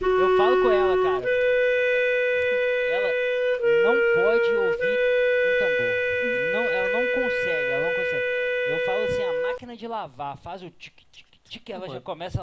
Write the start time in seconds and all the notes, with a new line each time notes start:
0.01 F#4
1.23 B4
3.59 A#4
4.79 B4